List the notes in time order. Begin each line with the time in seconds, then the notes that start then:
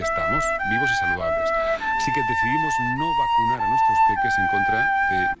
0.00 E5
0.58 G5
1.18 E5
1.79 A5
2.96 A#5
3.58 A5
4.16 G5